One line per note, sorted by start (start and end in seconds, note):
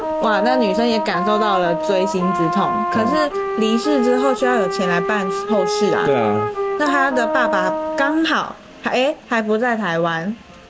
0.00 1.09 D#4
1.12 1.63 F4
1.63 2.17 D#4
2.20 3.29 F4
3.30 3.83 G4
3.83 4.38 G#4
4.39 5.46 G4
5.46 6.53 G#4
6.53 6.81 G4
6.85 7.10 F4
7.10 8.19 D#4